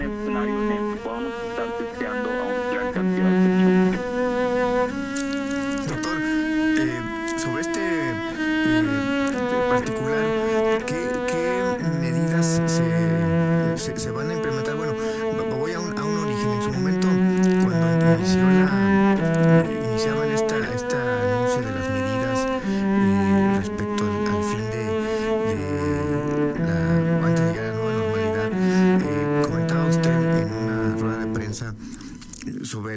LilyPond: \new Staff \with { instrumentName = "cello" } { \time 4/4 \tempo 4 = 61 gis4 ais4 b4 fis4 | b4 cis'4 dis'4 e'4~ | e'8 dis'8 cis'8 b8 a4 b4 | e2 a2 |
gis4 fis4 e8 fis8 g8 e8 | a4 b4 c'4 g4 | gis4 a4 d4 e4 | a4 fis8 d8 e4 a,4 | }